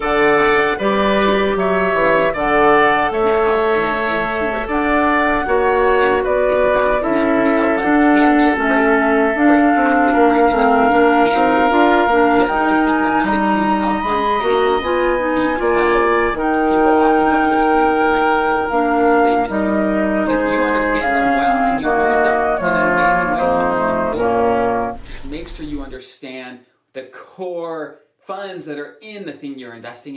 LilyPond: <<
  \new Staff \with { instrumentName = "flute" } { \time 4/4 \tempo 4 = 77 fis''4 d''4 e''4 fis''4 | e''2 fis''2 | d''4 e''4 fis''4 e''4 | f''1 |
g''8 gis''8 ais''4 b''8 ais''8 gis''4~ | gis''4 g''2. | f''4 dis''4 c''4 f''4 | dis''4 cis''4 c''4 ais'4 | }
  \new Staff \with { instrumentName = "oboe" } { \time 4/4 d''4 b'4 cis''4 d''4 | cis''2 d''4 cis''4 | b'4 a'2.~ | a'4 ais'2.~ |
ais'4 dis''2. | d''4 ais'2.~ | ais'2 gis'2 | fis'4 f'4 dis'4 cis'4 | }
  \new Staff \with { instrumentName = "clarinet" } { \time 4/4 a'4 g'2 a'4~ | a'2. fis'4~ | fis'4 e'4 d'4 cis'4 | d'4. c'8 d'8 dis'8 f'8 d'8 |
dis'2 gis'8 fis'8 f'8 dis'8 | f'4 dis'2. | d'4 dis'2 cis'8 c'8 | ais4 a8 ais4 a8 ais4 | }
  \new Staff \with { instrumentName = "bassoon" } { \time 4/4 d4 g4 fis8 e8 d4 | a2 d'4 ais4 | b4 cis'4 d'4 a4 | d'8 c'8 ais8 a8 ais8 c'8 d'8 ais8 |
dis'4 g4 gis8 ais8 b4 | ais4 dis2. | ais4 g4 gis4 cis4 | dis4 f4 f,4 ais,4 | }
>>